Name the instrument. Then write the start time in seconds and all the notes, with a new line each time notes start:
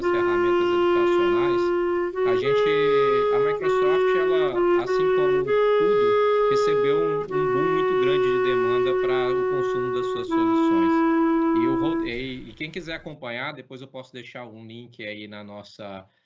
clarinet
0.00 F4
2.12 F#4
2.41 G#4
3.59 F#4
4.52 F4
4.83 F#4
5.44 G#4
7.28 F#4
10.28 E4